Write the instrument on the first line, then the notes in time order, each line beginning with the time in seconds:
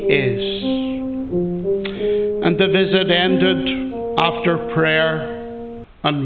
tuba
0.00 G3
0.61 C4
1.30 F3
1.63 G3
1.97 G#3
2.61 G3
3.26 C4
3.91 A#3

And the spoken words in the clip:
is. And the visit ended after prayer, and